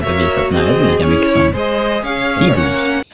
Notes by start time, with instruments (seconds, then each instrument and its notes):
0.00 cello A#3, viola F#4, violin C#5 E5
0.51 cello C4, violin G#4 D#5
1.01 cello C#4, viola E4, violin C#5
1.28 violin C#5
1.52 cello G#3, viola G#4, violin C5 D#5
2.02 cello C#4, violin C#5 F5
2.53 cello A#3, viola C#4, violin F#5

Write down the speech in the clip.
bevisat närheten lika mycket som, som T-boobs.